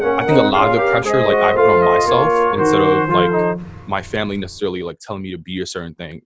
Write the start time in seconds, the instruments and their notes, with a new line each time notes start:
0.00 tuba A#3, trombone C#4, horn A#4, trumpet F#5
0.27 tuba C4, trombone D#4
0.54 tuba C#4, trombone F4, horn G#4, trumpet F5
0.75 trombone G4, horn A#4
1.02 tuba G#3, trombone G#4, horn C5, trumpet D#5
1.31 trombone F#4
1.54 tuba A3, trombone F4, trumpet F5
1.82 trumpet D#5
2.05 tuba A#3, horn A#4, trumpet C#5
2.57 tuba D#3, trombone F#4, trumpet C5
3.07 tuba F3, trombone F4, horn A4
3.31 trombone D#4